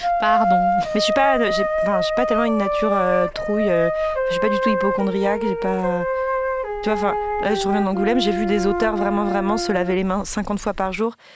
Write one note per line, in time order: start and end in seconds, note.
0.00 0.83 F5
0.83 2.46 D#5
2.46 3.29 D5
3.34 4.15 D#5
4.15 4.98 C5
4.98 5.81 A#4
5.82 6.64 C5
6.64 7.45 G#4
7.45 7.87 G4
7.92 10.00 F4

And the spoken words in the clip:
Pardon. Mais je suis pas, j'ai, enfin, je suis pas tellement une nature euh, trouille. euh, je suis pas du tout hypochondriaque. J'ai pas, tu vois, enfin, là, je reviens d'Angoulême. J'ai vu des auteurs vraiment, vraiment se laver les mains 50 fois par jour